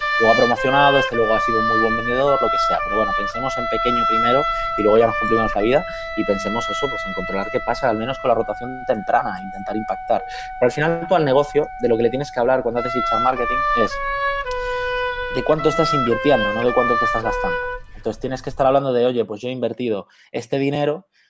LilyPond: \new Staff \with { instrumentName = "oboe" } { \time 4/4 \tempo 4 = 108 d''4 c''4 d''2 | e''4 d''4 e''2~ | e''4 d''4 e''2~ | e''2. fis''4~ |
fis''1~ | fis''2. e''4 | d''4 cis''4 b'2 | e''4 c''4 d''4 b'4 | }